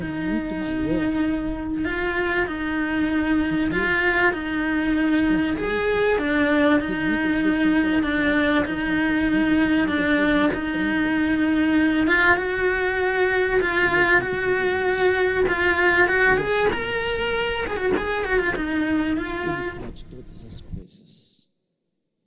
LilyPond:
\new Staff \with { instrumentName = "cello" } { \time 4/4 \tempo 4 = 97 dis'2. f'4 | dis'2 f'4 dis'4~ | dis'4 gis'4 d'4 dis'4~ | dis'4 d'4 dis'2 |
d'4 dis'2~ dis'8 f'8 | fis'2 f'4 fis'4~ | fis'4 f'4 fis'8 gis'8 ais'4~ | ais'8 gis'16 fis'16 gis'8 fis'16 f'16 dis'4 f'4 | }